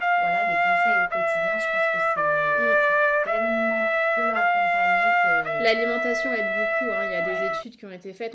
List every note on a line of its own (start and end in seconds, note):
0.00 1.09 F5
1.10 2.16 E5
2.16 3.25 D5
3.26 4.34 E5
4.34 5.43 F5
5.44 7.63 E5